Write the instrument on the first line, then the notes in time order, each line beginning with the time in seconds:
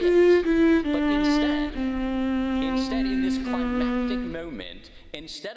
viola
0.00 F4
0.44 E4
0.83 D4
1.75 C4
3.44 B3